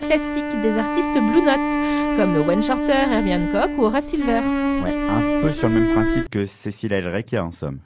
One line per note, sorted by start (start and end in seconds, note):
0.00 4.18 D4
4.18 4.86 C#4
4.86 5.56 D4
5.57 6.26 E4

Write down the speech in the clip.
classiques des artistes Blue Note, comme Wayne Shorter, Herbie Hancock ou Horace Silver. Ouais, un peu sur le même principe que Cécile Elrekia, en somme.